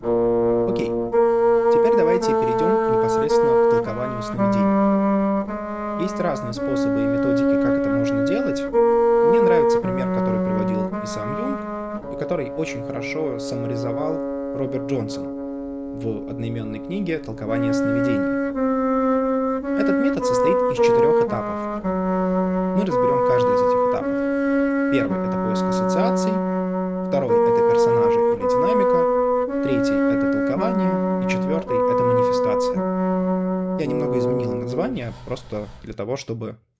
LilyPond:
\new Staff \with { instrumentName = "bassoon" } { \time 4/4 \tempo 4 = 55 ais,4 ais4 a4 ais8 gis8 | g4 gis4 cis'2 | ais4 fis4 gis4 cis4~ | cis1 |
cis'4 c'4 cis'8 b8 ais8 gis8 | fis4 b4 cis'4 fis4~ | fis4 ais4 b4 cis'4 | fis4 b4 fis4 b,4 | }